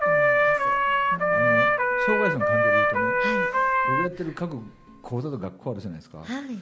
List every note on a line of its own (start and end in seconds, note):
0.00 0.58 D5
0.58 1.17 C#5
1.19 1.78 D5
1.78 2.37 B4
2.39 2.94 D5
2.94 3.53 B4
3.53 4.11 C5